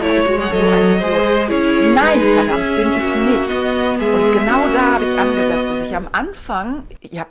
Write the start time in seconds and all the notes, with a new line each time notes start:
0.00 A3 E4 C#5
0.25 G#3 F#4
0.40 G#4 F#5
0.50 F#3 A4 D#5
0.99 G#3 G#4 C5
1.48 C#4 E4 G#4 C#5
1.99 G#3 D#4 B4
2.48 C#4 E5
2.98 A#3 F#4
3.47 B3 D#5
3.99 G#3 G#4 E5
4.46 A#3 C#4 F#4
4.98 B3 D#5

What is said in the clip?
ich bin so ein Idiot. Nein, verdammt, bin ich nicht. Und genau da habe ich angesetzt, dass ich am Anfang, ja,